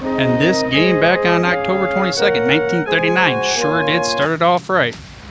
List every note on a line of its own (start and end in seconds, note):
0.00 0.71 C4
0.00 0.71 D#4
0.00 0.37 G#4
0.00 1.43 D#5
0.37 0.72 A#4
0.71 1.43 G#3
0.71 2.14 G#4
0.71 1.44 C5
1.43 2.14 C#4
1.43 2.86 C#5
1.43 2.14 F5
2.16 2.86 A#3
2.16 2.86 A#4
2.16 2.85 F#5
2.85 3.54 G#3
2.85 3.22 G#4
2.85 3.56 C5
2.85 4.26 G#5
3.25 3.60 F#4
3.54 4.26 A#3
3.54 4.26 C#5
3.60 4.26 F4